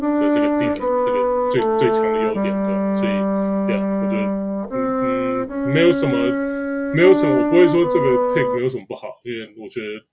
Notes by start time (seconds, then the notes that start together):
0.00 D4
0.79 B3
1.56 A3
2.34 G3
4.69 C4
5.47 C#4
6.99 D4
7.81 B3